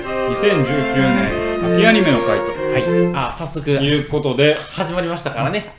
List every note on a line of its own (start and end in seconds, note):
0.00 0.34 C4
0.00 0.66 G4
0.00 1.56 C5
0.00 0.66 D#5
0.35 0.66 A#3
0.66 0.97 A3
0.66 1.28 C4
0.66 1.28 F5
0.97 1.28 G3
1.28 1.59 A3
1.28 2.53 F4
1.28 1.92 D#5
1.60 1.92 F3
1.60 1.91 A4
1.91 2.54 A#3
1.91 2.84 A#4
1.91 2.55 C#5
2.55 2.85 D#3
2.55 2.84 F#4
2.55 3.17 C5
2.84 3.16 F3
2.84 3.15 F4
2.84 3.15 A4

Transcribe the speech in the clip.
2019年秋アニメの回とはい。あ、早速、いうことで、始まりましたからね。